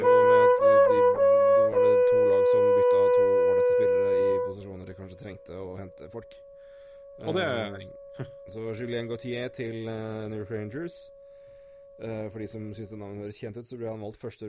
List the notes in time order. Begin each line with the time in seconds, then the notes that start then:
0.01 B4
0.58 C#5
0.86 B4
1.15 C#5
1.72 B4
4.57 C#5